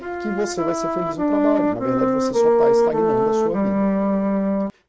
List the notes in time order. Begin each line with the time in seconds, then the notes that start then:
0.00 F4
0.56 E4
1.17 D4
1.79 C4
2.33 A#3
2.91 A3
3.52 G3